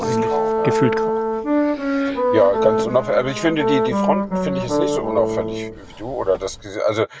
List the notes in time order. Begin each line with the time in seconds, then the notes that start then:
0.00 A3
1.43 D4
1.77 C#4
2.14 B3
2.51 A3
2.85 G#3
3.57 A3
3.90 G3
4.30 F#3
4.67 D3
4.99 A2